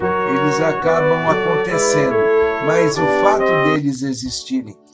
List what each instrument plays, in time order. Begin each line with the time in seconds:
0.00 tuba F#3, trombone F#4, horn A#4, trumpet C#5
0.82 tuba B3, horn B4, trumpet D5
1.28 tuba F#3, horn A4
1.69 tuba G#3, trombone E4, horn B4
2.10 tuba A3, horn A4, trumpet C#5
2.94 tuba B3, trombone D4, horn G4, trumpet D5
3.37 tuba C4, trombone C4, trumpet D#5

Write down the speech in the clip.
eles acabam acontecendo. Mas o fato deles existirem,